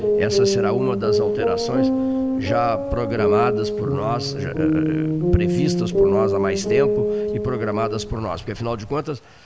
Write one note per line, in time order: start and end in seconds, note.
0.00 0.31 G#3
0.31 1.01 G3
1.01 1.36 G#3
1.40 1.73 A#3
1.73 2.42 C4
2.45 3.15 C#4
3.16 3.84 G#3
3.84 4.53 C#3
4.54 5.20 D#3
5.20 5.90 F3
5.93 6.63 G3
6.64 8.03 G#3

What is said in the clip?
Essa será uma das alterações já programadas por nós, já, uh, previstas por nós há mais tempo e programadas por nós, porque afinal de contas